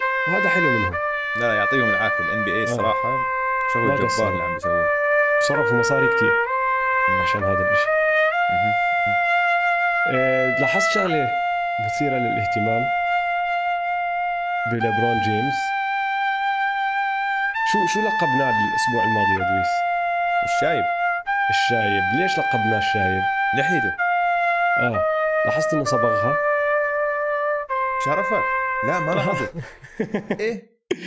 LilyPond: \new Staff \with { instrumentName = "trumpet" } { \time 4/4 \tempo 4 = 65 c''4 d''2 c''4~ | c''4 d''4 ais'4 c''4 | d''8 dis''8 f''2 e''4 | f''1 |
g''2. a''4~ | a''4 f''2 g''4~ | g''2 f''4 dis''4 | d''2 c''2 | }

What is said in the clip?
وهذا حلو منهم لا لا يعطيهم العافية الان بي اي الصراحه ما شغل جبار. اللي عم بيسووه صرفوا مصاري كتير مم. عشان هذا الإشي مهم. مهم. إيه لاحظت شغلة مثيرة للاهتمام بليبرون جيمس شو شو لقبناه الأسبوع الماضي يا دويس؟ الشايب. الشايب. ليش لقبناه الشايب؟ لحيته. آه. لاحظت إنه صبغها؟ شرفك. لا ما لاحظت. إيه؟